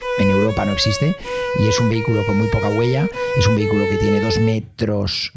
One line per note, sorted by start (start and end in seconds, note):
0.01 0.48 B4
0.48 1.20 C#5
1.23 1.92 B4
1.92 3.12 A#4
3.12 3.58 B4
3.58 4.54 A4